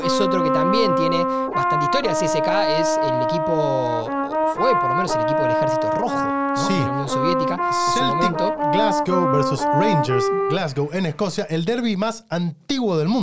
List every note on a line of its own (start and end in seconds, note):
0.00 1.51 C4
1.53 2.03 F4
2.03 4.05 D#4
4.05 4.30 C#4
4.30 4.56 D#4
4.56 5.06 F4
5.09 6.06 D#4
6.06 7.07 C#4
7.08 7.57 C4
7.57 8.33 F4
8.33 8.57 D#4
8.57 9.07 D4
9.07 9.57 C4
9.58 10.08 D4
10.08 10.59 G4